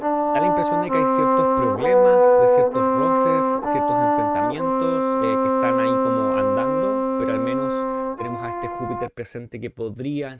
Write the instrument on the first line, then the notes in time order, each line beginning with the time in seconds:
trombone
0.00 D4
0.87 C4
1.80 B3
2.71 C4
3.63 D4
4.55 C4
8.17 F4